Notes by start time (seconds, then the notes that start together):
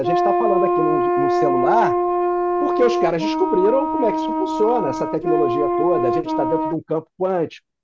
0.00 F4
3.14 D#4
5.19 F4
6.22 D#4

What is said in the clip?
A gente está falando aqui no, no celular porque os caras descobriram como é que isso funciona, essa tecnologia toda. A gente está dentro de um campo quântico,